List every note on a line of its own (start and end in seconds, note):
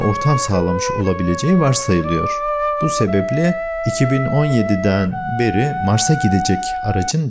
0.00 0.49 C#5
0.51 1.02 B4
1.03 2.03 C#5
2.03 3.05 D5
3.06 5.09 E5
5.09 7.11 F#5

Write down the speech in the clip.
ortam sağlamış olabileceği varsayılıyor. Bu sebeple 2017'den beri Mars'a gidecek aracın